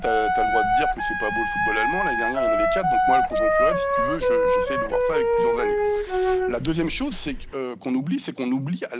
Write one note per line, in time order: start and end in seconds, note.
0.00 0.93 F#5
0.97 2.33 G#5
2.33 2.80 E5
2.80 3.27 F#5
3.30 3.70 D#5
3.70 4.17 C#5
4.21 4.65 B4
4.65 4.88 C#5
4.90 5.11 B4
5.11 5.57 A#4
5.57 6.04 G#4
6.07 6.53 F#4